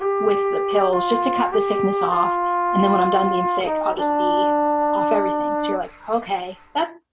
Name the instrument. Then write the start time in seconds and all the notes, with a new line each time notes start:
trombone
0.00 G4
0.92 F4
1.52 G4
2.11 F4
3.66 D#4
3.98 D4